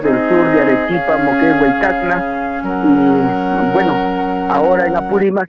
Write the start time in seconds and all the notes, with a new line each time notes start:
0.00 C4 D#4 G#4 D#5
0.88 C#4 F5
1.77 C#3
2.62 F#3 A#4 F#5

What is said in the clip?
del sur de Arequipa, Moquegua y Tacna. Y bueno, ahora en Apurímac